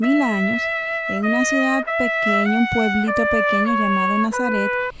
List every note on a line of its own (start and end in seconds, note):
0.02 1.22 E5
1.22 1.83 D#5
1.86 2.45 E5
2.45 3.06 F#5
3.06 3.65 D5
3.65 4.27 C#5
4.32 4.90 B4